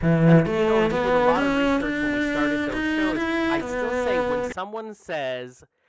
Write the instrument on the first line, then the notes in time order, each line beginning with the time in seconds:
cello
0.02 E3
0.46 A3
0.90 B3
1.36 C#4
1.80 D4
2.72 D#4
3.16 E4
3.60 B3